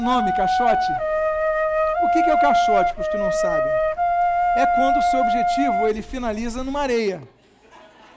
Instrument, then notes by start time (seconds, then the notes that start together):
flute
0.00 F#5
0.98 D#5
1.94 F5
2.96 D#5
3.96 F5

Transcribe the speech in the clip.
nome, caixote? O que é o caixote, para os que não sabem? É quando o seu objetivo ele finaliza numa areia.